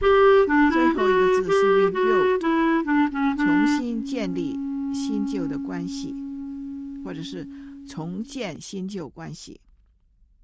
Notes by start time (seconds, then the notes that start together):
0.01 G4
0.47 D4
0.70 E4
0.95 F#4
1.46 G4
1.92 F#4
2.39 E4
2.84 D4
3.11 C#4
3.35 D4
3.82 C#4